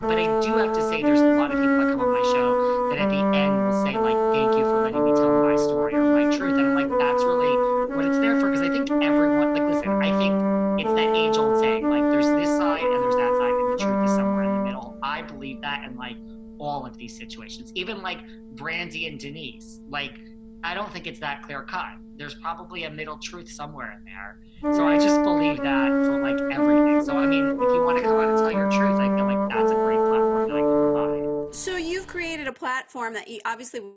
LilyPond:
\new Staff \with { instrumentName = "bassoon" } { \time 4/4 \tempo 4 = 61 a4 d'8 cis'8 b4 g4 | a4 d4 d'8 cis'8 b4 | cis'4 d'4 g4 a4 | d'4 b4 g4 a4~ |
a1~ | a1~ | a4 d'4 cis'4 d'8 cis'8 | b8 a8 g4 a4 d4 | }